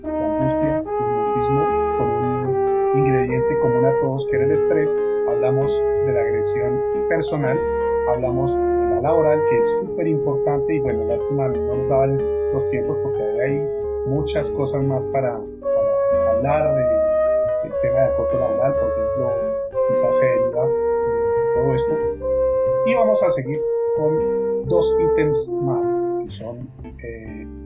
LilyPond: \new Staff \with { instrumentName = "horn" } { \time 4/4 \tempo 4 = 73 dis'4 gis'2 g'4 | ais'4 gis'2.~ | gis'4 ais'4 f'4 ais'4 | gis'1~ |
gis'2. cis''4 | dis''4. cis''2~ cis''8 | c''4 ais'2 c''4~ | c''8 ais'4. a'4 f'4 | }